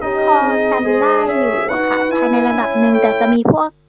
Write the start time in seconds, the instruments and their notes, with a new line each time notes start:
0.00 tuba C#4, trombone D#4, horn G4, trumpet D#5
0.39 tuba C4, horn G#4
0.83 tuba G#3, trombone G#4, horn C5
1.26 tuba C#4, horn C#5, trumpet E5
1.67 tuba D#4, trombone F#4, horn B4, trumpet F#5
2.08 tuba E4, trombone E4, trumpet G#5
2.50 tuba C#4, horn C#5
2.91 tuba A3, trumpet G5